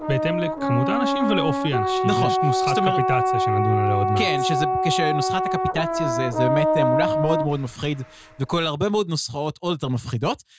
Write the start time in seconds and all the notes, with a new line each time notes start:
0.00 D#4
0.57 C#4
1.71 F#4
5.76 E4
6.33 D#4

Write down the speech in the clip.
בהתאם לכמות האנשים ולאופי האנשים. נכון. יש נוסחת אומרת- קפיטציה שנדון עליה עוד מעט. כן, שזה, כשנוסחת הקפיטציה זה, זה באמת אה, מונח מאוד מאוד מפחיד, וכל הרבה מאוד נוסחאות עוד יותר מפחידות,